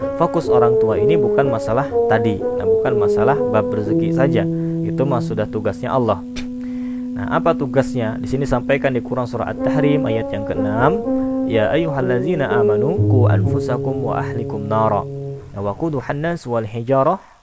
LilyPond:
\new Staff \with { instrumentName = "tuba" } { \time 4/4 \tempo 4 = 125 cis'4 a4 gis4 cis'4 | ais4 b8 a8 gis4 b4 | e2. b4~ | b1~ |
b1 | c'4 cis'4 c'8 ais8 c'4 | cis'4 fis4 gis4 gis,4 | cis1 | }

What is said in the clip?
fokus orang tua ini bukan masalah tadi, nah bukan masalah bab rezeki saja. Itu mah sudah tugasnya Allah. Nah, apa tugasnya? Di sini sampaikan di Quran surah At-Tahrim ayat yang ke-6, ya ayyuhallazina amanu qu anfusakum wa ahlikum nara. Nah, wa quduhan nas wal hijarah.